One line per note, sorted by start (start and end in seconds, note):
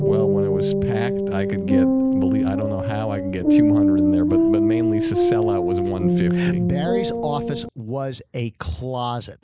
0.00 1.67 G3
1.67 2.53 C4
2.53 3.39 C#4
3.44 4.28 D4
4.28 5.13 E4
5.13 5.99 F4
5.99 6.85 F3
6.85 7.69 A#3